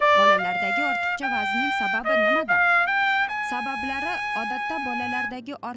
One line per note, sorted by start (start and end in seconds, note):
0.00 0.38 D5
0.38 1.20 F5
1.21 2.03 G5
2.03 2.45 D#5
2.48 2.87 F5
2.87 3.28 G5
3.28 5.33 G#5